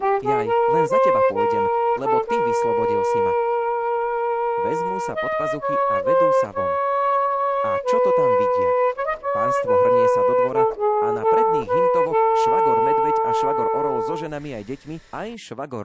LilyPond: \new Staff \with { instrumentName = "saxophone" } { \time 4/4 \tempo 4 = 134 g'8 gis'8 ais'4 c''4 ais'4~ | ais'8 a'8 ais'2.~ | ais'2.~ ais'8 dis''8~ | dis''8 cis''4 c''4 cis''4.~ |
cis''4. b'2~ b'8 | cis''16 dis''16 cis''4 b'2 a'8 | gis'4 a'4 b'4 a'4~ | a'1 | }